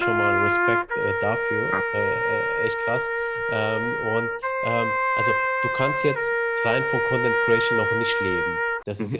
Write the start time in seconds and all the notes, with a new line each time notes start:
0.00 F4
0.89 A#4
4.42 C5
6.15 A#4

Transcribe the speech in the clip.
schon mal Respekt äh, dafür. Äh, äh, echt krass. Ähm, und ähm, also du kannst jetzt rein von Content Creation noch nicht leben. Das ist Mhm.